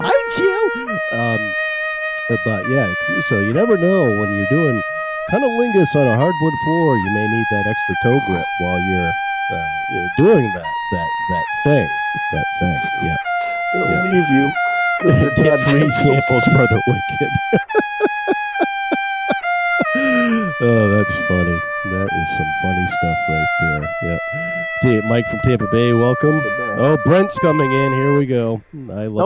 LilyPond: \new Staff \with { instrumentName = "trumpet" } { \time 4/4 \tempo 4 = 68 ais'4 dis''2 d''4 | dis''2 gis''4 ais''4 | gis''4 g''2~ g''8 gis''8 | ais''4 gis''4 g''4 f''4 |
g''8 f''8 dis''4 f''4 g''4 | gis''4 g''4 f''8 dis''8 d''4~ | d''4 g''4 f''4 e''4~ | e''4 d''2 c''4 | }